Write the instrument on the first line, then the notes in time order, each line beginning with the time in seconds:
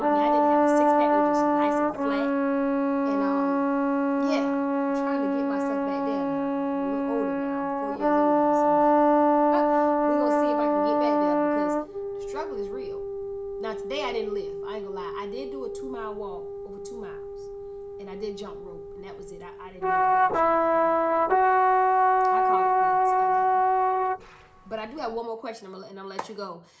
trombone
0.00 D4
1.94 C#4
7.99 D4
11.85 G4
19.82 F#4
20.33 E4
21.29 F#4